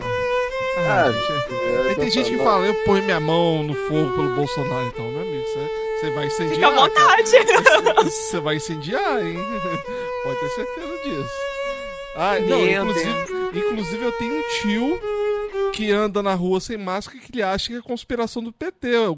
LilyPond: \new Staff \with { instrumentName = "violin" } { \time 4/4 \tempo 4 = 122 b'4 c''4 d''4 c''4 | a'2.~ a'8 g'8 | fis'4 b'4 a'2~ | a'1~ |
a'2 gis'4 cis''4 | b'2 cis''2~ | cis''4 a'4 b'8 cis''8 fis'8 gis'8 | ais'2~ ais'8 gis'4 g'8 | }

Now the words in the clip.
Ah, Ah, gente. gente, tô tem gente que fala, eu ponho minha mão no fogo pelo Bolsonaro. Então, meu amigo, você, você vai Fica incendiar. à cara. vontade. Você vai incendiar, hein? Pode ter certeza disso. Ah, não, Meu inclusive, Deus. inclusive eu tenho um tio que anda na rua sem máscara que ele acha que é conspiração do PT o